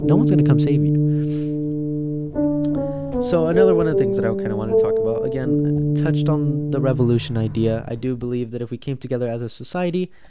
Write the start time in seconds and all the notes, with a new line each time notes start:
0.00 D3
2.34 D4
2.74 C#4
3.12 B3
3.53 A3
3.90 G3
4.68 A3
5.43 D3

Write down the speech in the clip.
No one's gonna come save you. So another one of the things that I kind of wanted to talk about again touched on the revolution idea. I do believe that if we came together as a society